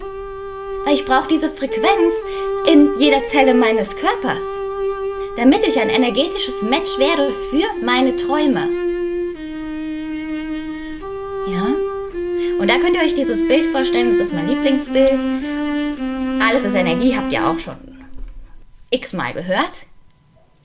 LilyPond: \new Staff \with { instrumentName = "viola" } { \time 4/4 \tempo 4 = 109 g'2. a'4 | g'4. a'16 ais'16 a'4 g'4~ | g'2 a'4 g'4~ | g'2 f'2~ |
f'4 dis'2. | g'2 f'2 | e'4 f'4 d'4 c'4 | d'4 c'4 b4 c'8 e'8 | }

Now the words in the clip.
Weil ich brauche diese Frequenz in jeder Zelle meines Körpers, damit ich ein energetisches Match werde für meine Träume. Ja? Und da könnt ihr euch dieses Bild vorstellen, das ist mein Lieblingsbild. Alles ist Energie, habt ihr auch schon x-mal gehört.